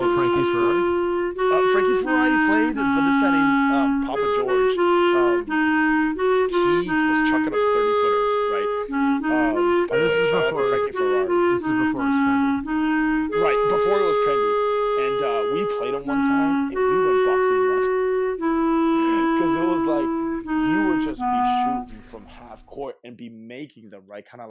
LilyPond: \new Staff \with { instrumentName = "clarinet" } { \time 4/4 \tempo 4 = 88 f'2 fis'4 dis'4 | cis'2 gis'8 fis'8 f'4 | dis'4 fis'8 f'8 dis'4 gis'4~ | gis'4 cis'8 dis'8 f'8 ais'4 gis'8 |
fis'8 f'8 dis'8 cis'4 dis'4 gis'8~ | gis'2.~ gis'8 cis'8~ | cis'8 fis'2~ fis'8 e'4~ | e'2 dis'4 b4 | }